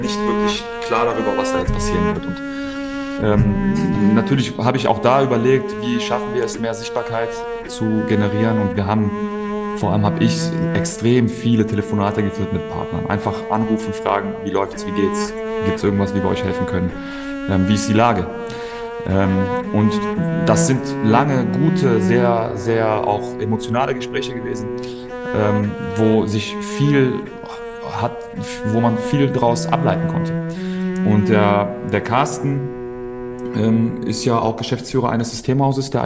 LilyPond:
\new Staff \with { instrumentName = "cello" } { \time 4/4 \tempo 4 = 55 gis8 ais8 c'8 gis8 cis'4 g4 | gis2 ais4 b4 | gis4 e4 a2~ | a4. gis8 a8 b4 cis'8~ |
cis'8 ais4 b8 gis8 e8 cis8 fis8~ | fis8 b,2~ b,8 b8 ais8 | gis4 ais4 b4 e4 | fis4 b,2. | }